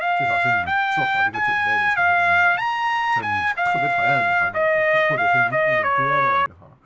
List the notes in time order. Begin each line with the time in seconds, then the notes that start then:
0.00 F5
0.66 G5
1.33 G#5
1.96 F5
2.57 A#5
3.22 G#5
3.56 F5
4.53 D#5
5.17 F5
5.51 D#5
5.83 C#5